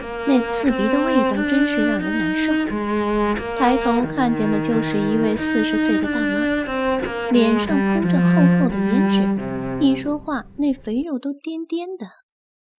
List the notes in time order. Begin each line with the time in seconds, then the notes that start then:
0.00 A#3
0.68 C4
1.35 D4
2.00 D#4
2.70 G#3
3.38 A#3
4.03 D#3
5.37 D#4
6.03 D4
6.66 C4
7.05 A#3
7.34 G#3
7.69 G3
8.02 F3
8.70 G3
9.37 C3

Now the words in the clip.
那刺鼻的味道真是让人难受。抬头看见的就是一位四十岁的大妈，脸上铺着厚厚的胭脂。一说话，那肥肉都颠颠的。